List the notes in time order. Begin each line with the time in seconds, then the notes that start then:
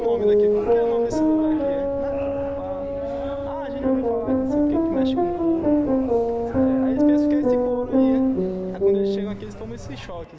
0.00 A#3
0.18 G#3
0.65 A#3
1.11 D#4
1.56 C#4
3.83 C4
4.03 A#3
4.27 C4
4.49 D4
4.73 E4
4.93 C4
5.16 F4
5.38 E4
5.62 D4
5.86 C4
6.08 A#3
6.53 C4
6.96 D4
7.43 B3
7.91 C4
8.35 F#3
8.79 G3